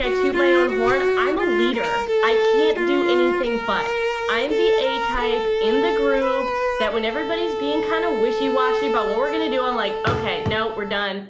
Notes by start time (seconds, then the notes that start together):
0.03 F#4
0.33 F4
0.68 F#4
1.38 F4
1.74 A#4
2.07 A4
2.76 F4
3.44 A#4
4.48 A4
4.82 A#4
5.19 A4
6.20 B4
6.90 A4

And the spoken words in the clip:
I toot my own horn, I'm a leader. I can't do anything but. I'm the A type in the group that when everybody's being kind of wishy washy about what we're going to do, I'm like, okay, no, we're done.